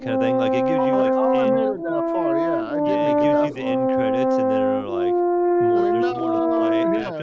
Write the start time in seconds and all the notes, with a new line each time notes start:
0.00 C4
1.76 E4
2.65 D4
3.54 C4
4.87 F4
6.16 E4